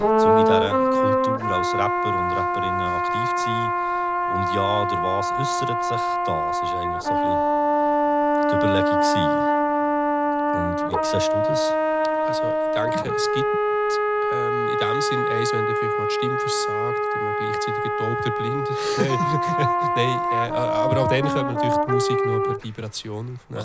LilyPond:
\new Staff \with { instrumentName = "trombone" } { \time 4/4 \tempo 4 = 85 a4 c'4 f'2~ | f'1~ | f'2 d'2~ | d'2.~ d'8 dis'8~ |
dis'2~ dis'8 gis'4.~ | gis'1~ | gis'2. f'4~ | f'4 dis'4 cis'8 d'8 g'4 | }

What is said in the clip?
um in dieser Kultur als Rapper und Rapperin aktiv zu sein? Und ja, durch was äußert sich das? Das war eigentlich so ein bisschen die Überlegung. gewesen. Und wie siehst du das? Also ich denke, es gibt ähm, in dem Sinn eins, wenn dann vielleicht mal die Stimme versagt oder man gleichzeitig taub oder blind ist. Nein, Nein äh, aber auch dann könnte man natürlich die Musik noch per Vibration aufnehmen.